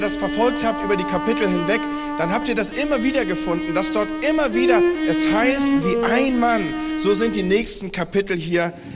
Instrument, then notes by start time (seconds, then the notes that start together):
viola
0.00 D4
2.71 D#4
4.52 F4
4.94 D#4
5.39 C#4
5.81 A#3
6.28 D#4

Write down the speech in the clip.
das verfolgt habt über die Kapitel hinweg, dann habt ihr das immer wieder gefunden, dass dort immer wieder es heißt, wie ein Mann. So sind die nächsten Kapitel hier